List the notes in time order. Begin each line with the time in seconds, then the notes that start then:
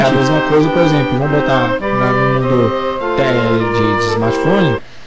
0.00 C4 D#4 G4 C5
0.59 B3 D4 G5
1.21 C4 D#4 C5
1.50 C5
1.79 G3 G4 B4 D5
2.40 C4 C5 D#5
2.99 A3 F4 F5
3.59 A#3 A#4 D5
4.05 A4
4.17 E4 G4 C5